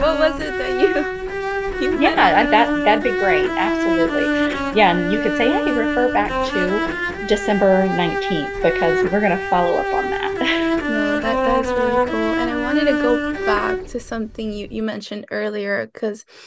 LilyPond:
\new Staff \with { instrumentName = "cello" } { \time 4/4 \tempo 4 = 139 cis'4 fis'2 g'4 | fis'8 e'8 d'2 fis'4 | e'4. d'4 cis'8 d'4~ | d'2~ d'8 c'8 d'8 e'8 |
f'8 g'2.~ g'8 | fis'4 g'2. | e'4 d'4 c'4 b4 | e'4 d'2 g'8 fis'8 | }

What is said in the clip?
what was it that you you yeah, that that'd be great. Absolutely. Yeah, and you could say, hey, refer back to December 19th because we're going to follow up on that. no, that that is really cool. And I wanted to go back to something you you mentioned earlier cuz